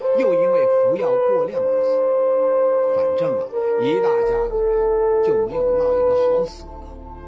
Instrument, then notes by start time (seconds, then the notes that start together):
horn
0.00 C5
0.98 B4
1.52 C5
3.52 A#4
4.50 A4
5.51 B4